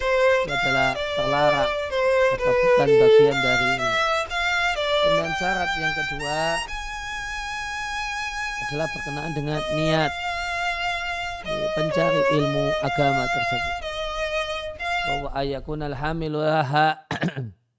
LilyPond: \new Staff \with { instrumentName = "violin" } { \time 4/4 \tempo 4 = 126 c''4 f''4 d''2 | c''4 b'4 a'4 f''4 | e''4 f''4 d''4 g''4~ | g''4 ais''4 gis''2~ |
gis''1 | dis''4 f''2. | dis''4 cis''4 dis''4 f''4~ | f''4 dis''2 f''4 | }